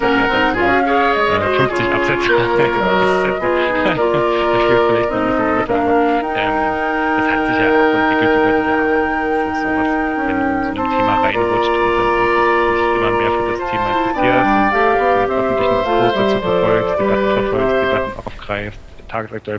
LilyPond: <<
  \new Staff \with { instrumentName = "flute" } { \time 4/4 \tempo 4 = 106 fis''4 f''4 dis''4 cis''4~ | cis''4 dis''2 d''4~ | d''4 dis''4 f''4 g''4~ | g''1~ |
g''2. a''4 | ais''1 | a''4 g''4 f''4 e''4 | f''8 e''8 d''2 e''4 | }
  \new Staff \with { instrumentName = "oboe" } { \time 4/4 ais'4 gis'8 cis''4 c''8 gis'4 | ais'2 gis'4 ais'4~ | ais'4. a'8 ais'2~ | ais'1~ |
ais'2. c''4 | d''1 | c''4 d''2 c''4~ | c''2 b'4 c''4 | }
  \new Staff \with { instrumentName = "clarinet" } { \time 4/4 cis'8 dis'8 f'16 fis'16 gis'4 fis'8 f'4~ | f'4 fis'4 f'8 dis'8 f'4~ | f'4 dis'4 d'4 dis'4~ | dis'1~ |
dis'1 | f'1~ | f'8 e'8 d'4 g'2 | f'8 g'8 a'4 g'2 | }
  \new Staff \with { instrumentName = "bassoon" } { \time 4/4 ais8 c'8 cis'4 gis4 cis4 | ais4 fis4 b4 ais4~ | ais4 c'4 ais4 dis'4~ | dis'4 dis2.~ |
dis4 dis'4 cis'4 c'4 | ais1 | f'4 b8 g8 a8 b8 c'8 b8 | a8 g8 f4 g4 c4 | }
>>